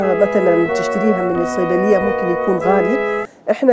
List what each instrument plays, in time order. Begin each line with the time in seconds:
0.00 tuba G#3, trombone G#4, horn B4, trumpet E5
0.65 tuba A#3, trombone F#4, horn C#5
1.32 tuba B3, horn B4, trumpet D#5
2.00 tuba A#3
2.60 tuba G#3, trombone G#4, trumpet E5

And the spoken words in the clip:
مثلا تشتريها من الصيدلية ممكن يكون غالي. إحنا